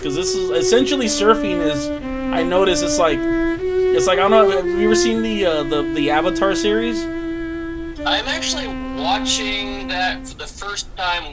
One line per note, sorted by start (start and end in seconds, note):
0.00 1.02 F#4
1.02 2.01 D4
2.01 2.53 C4
2.53 3.05 D4
3.08 3.58 E4
3.58 4.10 F#4
4.11 4.62 G4
4.62 5.14 F4
5.14 7.97 E4
7.97 8.22 D4
8.23 10.30 C4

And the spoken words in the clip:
because this is essentially surfing is. I notice it's like, it's like I don't know. Have you ever seen the uh, the the Avatar series? I'm actually watching that for the first time